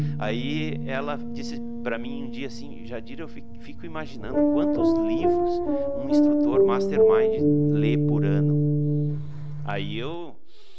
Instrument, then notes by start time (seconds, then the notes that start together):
tuba
0.00 A#3
4.33 D4
4.78 E4
5.22 F4
5.66 C#4
6.08 D4
6.52 G3
6.94 A3
7.37 D3